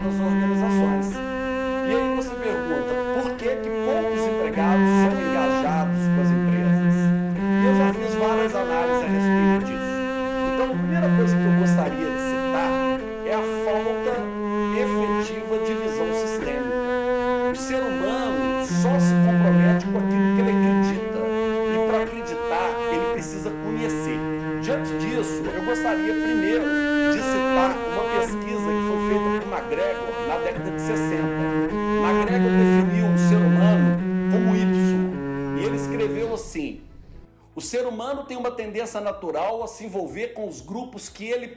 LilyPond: \new Staff \with { instrumentName = "cello" } { \time 4/4 \tempo 4 = 53 g4 c'4 b4 a4 | g8 c'8 f4. g8 a8 b8 | g8 c'4 f4 c'4 a8~ | a8 gis4 a4 b4 c'8~ |
c'8 f4 g4 a4 ais8~ | ais8 dis2 dis'4 d'8 | c'8 ais8 gis4 ais4 dis4 | gis8 fis8 f4 fis4 cis4 | }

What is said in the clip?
das organizações. E aí você pergunta, por que, que poucos empregados são engajados com as empresas? E eu já fiz várias análises a respeito disso. Então, a primeira coisa que eu gostaria de citar é a falta efetiva de visão sistêmica. O ser humano só se compromete com aquilo que ele acredita. E para acreditar, ele precisa conhecer. Diante disso, eu gostaria primeiro de citar uma pesquisa que foi feita por McGregor na década de 60. McGregor definiu o ser humano como Y e ele escreveu assim: o ser humano tem uma tendência natural a se envolver com os grupos que ele